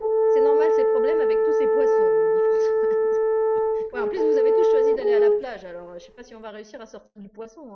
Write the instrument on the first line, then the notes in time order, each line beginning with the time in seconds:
horn
0.00 A4
3.93 G#4
4.16 A4
5.00 G#4